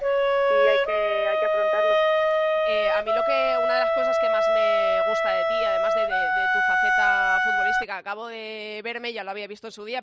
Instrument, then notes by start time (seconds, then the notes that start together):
clarinet
0.00 C#5
0.85 D#5
3.06 E5
6.09 F#5